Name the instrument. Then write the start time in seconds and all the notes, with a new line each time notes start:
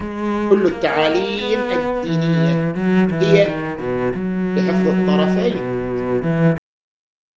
cello
0.00 G#3
0.70 A#3
1.39 B3
2.06 E3
2.75 F#3
3.10 E3
3.46 D#3
3.78 B2
4.14 F#3
5.53 B2
6.22 E3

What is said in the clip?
كل التعاليم الدينية هي لحفظ الطرفين.